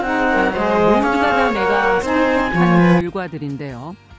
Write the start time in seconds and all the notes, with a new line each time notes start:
0.00 C4 D#4 G#4 F#5
0.32 A#4
0.52 G#3 G#4 C5 D#5
1.02 C#4 C#5 F5
1.29 C4
1.52 A#3 A#4 F#5
2.01 C4 D#4 C5 G#5
2.51 F3 F4 C#5
2.78 B4